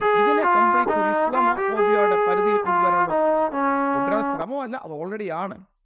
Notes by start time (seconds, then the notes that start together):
0.01 G#4
0.42 F4
0.88 D#4
1.34 F4
1.56 G4
1.76 G#4
2.65 F4
3.09 D#4
3.51 C#4